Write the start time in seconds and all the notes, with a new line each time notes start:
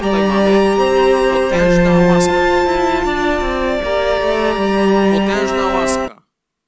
0.00 G3 G4 D5 A#5
0.77 C4 C5
1.52 F3 F4 A5
2.29 F4
2.66 E4
3.04 D4 D5
3.41 C4
3.83 A#3 G4 A#5
4.21 A3
4.56 G3
5.33 C4 E5